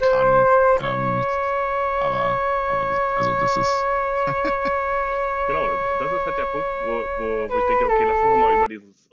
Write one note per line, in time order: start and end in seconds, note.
0.00 0.79 C5
0.81 7.49 C#5
7.49 7.88 B4
7.88 8.66 A4